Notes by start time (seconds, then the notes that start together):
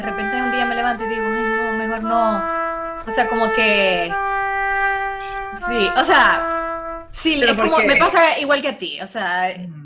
0.00 G4
0.98 A4
2.02 E4
3.06 A4
4.08 G4
5.60 F4
6.06 E4